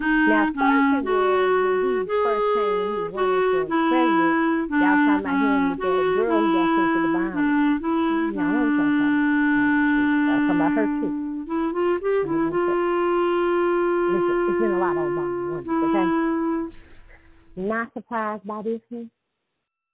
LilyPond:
\new Staff \with { instrumentName = "clarinet" } { \time 4/4 \tempo 4 = 115 dis'4 cis'4 fis'2 | gis'2 fis'4 e'4~ | e'4 d'4 cis'4 fis'4 | e'2 d'4 e'4 |
d'1~ | d'2 e'8 f'8 g'8 e'8 | f'1~ | f'2 e'2 | }